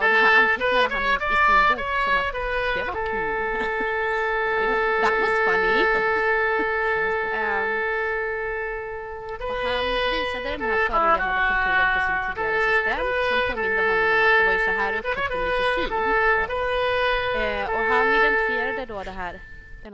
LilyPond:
\new Staff \with { instrumentName = "oboe" } { \time 4/4 \tempo 4 = 102 a'4 b'8 cis''8 d''4 cis''4 | b'4 a'2.~ | a'1~ | a'1 |
b'2 a'8 e'8 fis'4~ | fis'4 a'4 b'4 a'4~ | a'4. b'16 cis''16 b'4 a'4 | b'2 a'2 | }